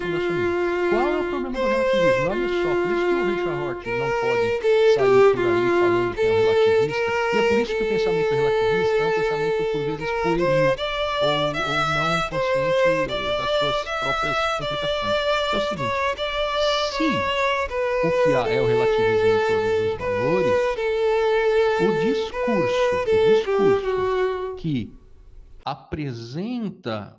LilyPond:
\new Staff \with { instrumentName = "violin" } { \time 4/4 \tempo 4 = 78 f'2 c''4 f'4~ | f'4 ais'4 a'8 g'8 f'4 | a'4 ais'4 a'2~ | a'4 ais'8 c''8 d''4 e''4 |
c''4 d''4 e''4 d''4~ | d''8 cis''8 d''4 cis''4 b'4 | a'2 b'4 a'4~ | a'4 b'4 a'8 g'8 fis'4 | }